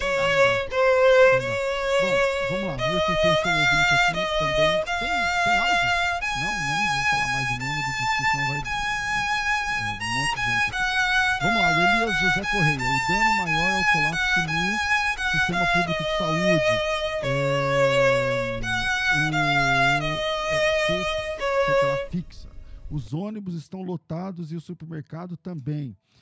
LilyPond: \new Staff \with { instrumentName = "violin" } { \time 4/4 \tempo 4 = 87 cis''4 c''4 cis''2 | dis''4 f''4 dis''4 f''4~ | f''4 gis''2 a''4~ | a''8 gis''2 ais''8 gis''8 fis''8~ |
fis''8 f''4 fis''8 gis''8 a''4 gis''8~ | gis''8 fis''8 gis''4 fis''8 f''8 dis''4~ | dis''4 cis''2 fis''4 | f''4 dis''2 cis''4 | }